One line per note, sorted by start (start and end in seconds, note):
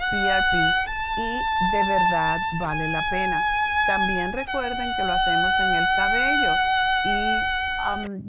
0.00 0.86 F#5
0.86 2.65 A5
2.69 4.47 G#5
4.47 8.05 F#5